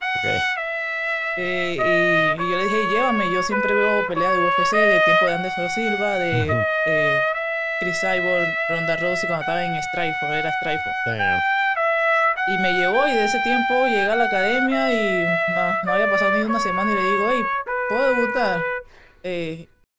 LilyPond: \new Staff \with { instrumentName = "trumpet" } { \time 4/4 \tempo 4 = 102 fis''4 e''2 dis''4 | cis''2 b'4 cis''4 | dis''4 fis''2 dis''4~ | dis''8 e''2.~ e''8 |
fis''2. g''4 | e''4 fis''4 g''2 | fis''4 e''2 d''4 | cis''2 b'2 | }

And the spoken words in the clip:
Ok. Eh, y, y yo le dije, llévame, yo siempre veo pelea de UFC del tiempo de Anderson Silva, de Chris Cyborg, Ronda Rousey cuando estaba en Strikeforce, era Strikeforce. Damn. Y me llevó y de ese tiempo llegué a la academia y no, no había pasado ni una semana y le digo, hey, ¿puedo debutar? Eh,